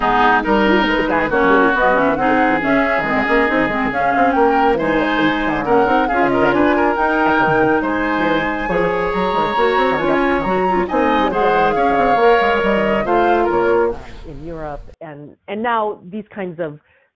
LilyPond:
<<
  \new Staff \with { instrumentName = "flute" } { \time 4/4 \tempo 4 = 138 gis'4 ais'4 b'4 cis''4 | dis''8 e''8 fis''4 e''4 dis''4~ | dis''4 f''4 g''4 gis''4~ | gis''4 fis''4 f''8 dis''8 gis''4 |
g''2 gis''2~ | gis''4 ais''2 gis''4 | ais''4 gis''4 fis''4 f''4~ | f''4 dis''4 f''4 cis''4 | }
  \new Staff \with { instrumentName = "oboe" } { \time 4/4 dis'4 ais'4. gis'8 fis'4~ | fis'4 gis'2.~ | gis'2 ais'4 c''4~ | c''4 ais'4 gis'8 ais'8 b'8 ais'8~ |
ais'2 c''2 | cis''1~ | cis''4 dis''4 c''4 cis''4~ | cis''2 c''4 ais'4 | }
  \new Staff \with { instrumentName = "clarinet" } { \time 4/4 b4 dis'2 cis'4 | b8 cis'8 dis'4 cis'4 c'8 cis'8 | dis'8 c'8 cis'2 dis'4~ | dis'4 cis'8 dis'8 f'2 |
dis'1 | gis'2 fis'4 f'4 | fis'8 f'8 dis'4 gis'2 | ais'2 f'2 | }
  \new Staff \with { instrumentName = "bassoon" } { \time 4/4 gis4 g4 gis4 ais4 | b4 c'4 cis'4 gis8 ais8 | c'8 gis8 cis'8 c'8 ais4 gis4~ | gis4 ais8 c'8 cis'4 d'4 |
dis'4 dis4 gis2 | f4 fis8 gis8 ais8 c'8 cis'4 | fis4 c'4 gis4 cis'8 c'8 | ais8 gis8 g4 a4 ais4 | }
>>